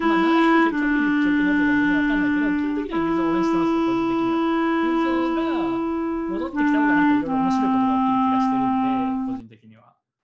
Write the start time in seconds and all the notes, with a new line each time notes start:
0.00 E4
0.71 D4
2.88 E4
6.52 D4
7.23 C4